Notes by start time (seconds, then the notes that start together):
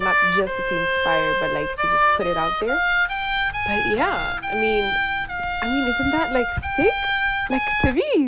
0.00 D5
0.45 C5
1.77 D5
2.19 D#5
2.66 F5
3.08 G5
3.53 G#5
3.97 F5
4.42 G5
5.28 F5
6.62 G5
7.50 G#5